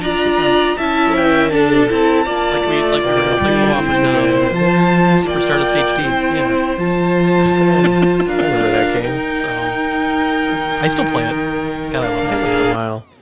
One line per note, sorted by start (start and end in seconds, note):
0.00 0.75 D4
0.00 0.77 F4
0.00 0.77 D5
0.00 0.77 A#5
0.77 1.52 C#4
0.77 1.50 E4
0.77 1.52 E5
0.77 1.14 A5
1.16 1.49 G5
1.49 1.88 D4
1.49 1.90 D4
1.49 2.25 A4
1.49 2.99 A5
1.88 2.26 C4
1.88 2.25 E4
2.25 2.63 A#3
2.25 3.75 F4
2.25 3.74 D5
2.64 3.00 A3
3.00 3.37 A#3
3.00 4.54 G5
3.39 3.76 G3
3.74 4.51 C4
3.74 4.51 E4
3.74 5.24 C5
4.51 5.23 F3
4.51 6.01 F4
4.51 5.29 A5
5.23 5.98 A#3
5.23 6.01 D5
5.23 6.79 G5
6.02 6.77 C4
6.02 6.77 E4
6.02 8.27 C5
6.77 8.26 F3
6.77 9.00 F4
6.77 8.28 A5
8.26 9.01 D4
8.26 12.39 A#4
8.26 9.02 F5
9.00 12.00 D#4
9.00 10.52 D#4
9.00 12.02 G5
10.52 12.02 D#3
12.02 12.75 A#3
12.02 12.75 D4
12.02 12.75 F5
12.41 12.75 G#4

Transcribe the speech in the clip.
do this weekend. Yay! Like we like So we were going to play co-op in um, together. Super Stardust HD. Yeah. Yeah, I remember that game. So I still play it. God, I love I that haven't game. in a while.